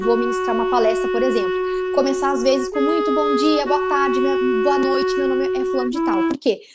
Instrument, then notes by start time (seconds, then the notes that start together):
clarinet
0.00 F#4
2.71 G#4
3.63 F#4
5.91 E4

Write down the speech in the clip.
vou ministrar uma palestra, por exemplo. Começar às vezes com muito bom dia, boa tarde, boa noite, meu nome é fulano de tal. Por quê?